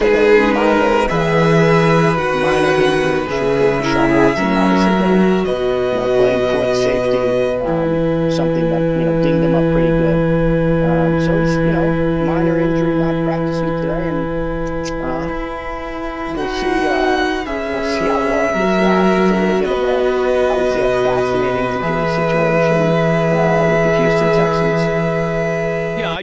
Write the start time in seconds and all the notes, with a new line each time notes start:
0.00 G#3 D#4 G#4 B4
0.54 A#4
1.08 E3 G#4 B4 E5
2.17 D#3 F#4 F#5
3.26 C#3 G#4 E5
3.83 E4 A#4
4.09 G#4
4.36 F#3 C#4 A#4
4.90 F#4
5.44 B2 B4 D#5
7.61 E3 E4 G#5
15.28 E4
16.34 D#4 F#4 F#5
17.45 C#4 G#4 E5
18.52 F#3 F#4 A#4
19.64 B3 B4 D#5
20.70 B2
21.81 E3 G#4 E5